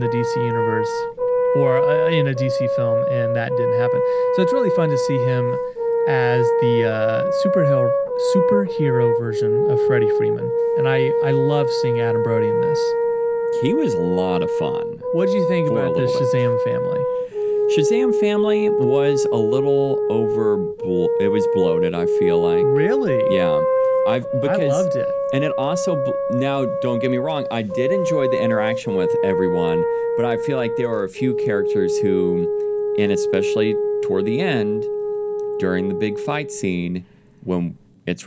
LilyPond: \new Staff \with { instrumentName = "horn" } { \time 4/4 \tempo 4 = 52 ais'4 b'4 cis''4 b'4~ | b'4 ais'4 cis''4 b'8 ais'8 | gis'4 ais'2.~ | ais'4 b'2 gis'4~ |
gis'2 ais'4 gis'4 | c''4 cis''2. | c''4 ais'2 gis'4~ | gis'1 | }